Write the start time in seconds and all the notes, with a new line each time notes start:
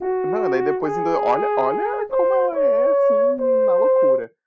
0.00 F#4
0.82 G#4
2.10 C5
2.53 C#5
3.38 C5